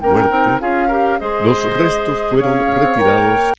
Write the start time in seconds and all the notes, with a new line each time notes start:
0.00 A#3 C#4 A#4 G5
0.29 C4 D#4
0.60 C#4 F4 G#4 F5
0.87 G4 A#4
1.19 G#3 G#4 C5 D#5
2.37 C#4 C#5 F5
2.82 C4
2.96 A#3 A#4 G5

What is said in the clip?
muerte, los restos fueron retirados